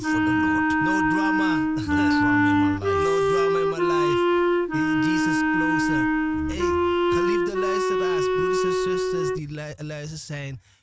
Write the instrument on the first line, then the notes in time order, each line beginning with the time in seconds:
clarinet
0.00 D#4
1.85 D4
2.81 G4
3.75 F4
4.67 D#4
6.56 F4
7.51 F#4